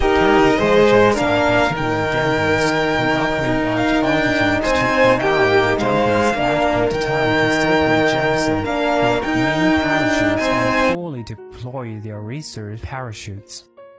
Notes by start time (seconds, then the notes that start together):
0.00 D#4 G4 A#4 D#5
0.57 G#3 G#4 C5
1.13 A#3 D4 A#4 F5
1.71 D#3 D#4 G5
3.46 D#4
3.76 F5
4.03 D4 G5
4.62 C4 C5 G#5
5.19 A#3 G4 G5
5.77 G#3 C5 F5
6.34 A#3 D4 A#4
6.91 D#3 D#4 G5
8.64 A#3 D4 F5
9.22 D#4 G5
9.81 D4
10.36 C4 C5 G#5